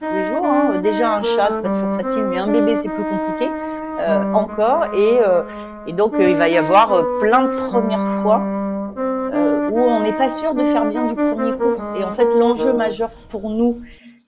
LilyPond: \new Staff \with { instrumentName = "bassoon" } { \time 4/4 \tempo 4 = 148 dis'4 d'4 dis'4 ais8 a8 | g4 c'4 d'4 dis'4~ | dis'2 g4 gis4~ | gis2. d'4 |
dis'4 b4 c'4 g4~ | g2 c'4 d'4 | dis'2 d'4 dis'8 d'8 | c'8 ais8 gis4 ais4 dis4 | }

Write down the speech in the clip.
tous les jours. Hein. Déjà un chat, c'est pas toujours facile, mais un bébé c'est plus compliqué encore. Et, et donc il va y avoir plein de premières fois où on n'est pas sûr de faire bien du premier coup. Et en fait, l'enjeu majeur pour nous,